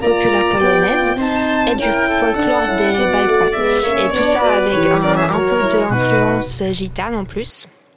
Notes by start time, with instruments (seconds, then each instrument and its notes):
0.00 tuba A#3, horn F4, oboe D5, violin A#5
0.59 tuba B3, horn G4, violin G5
0.88 horn F4
1.15 tuba C4, horn D#4, oboe C5, violin A5
1.75 tuba C#4, horn E4, oboe A#4, violin G5
2.08 oboe A4
2.35 tuba D4, horn D4, violin F#5
2.64 tuba C#4, horn E4
2.93 tuba B3, horn F#4, oboe D5
3.26 tuba A3
3.52 tuba G#3, horn B3, violin E5
3.82 tuba A#3, horn C#4, oboe C#5
4.09 tuba B3, horn D4, violin D5
4.40 horn F#4, oboe B4
4.70 tuba E3, horn G4, violin C#5
5.01 horn C#4, oboe A#4, violin D5
5.16 oboe G#4, violin E5
5.29 tuba F#3, horn F#4, oboe A#4, violin C#5
5.60 horn E4
5.88 tuba B2, horn D#4, oboe F#4, violin B4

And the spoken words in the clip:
populaire polonaise et du folklore des Balkans. Et tout ça avec un, un peu d'influence gitane en plus.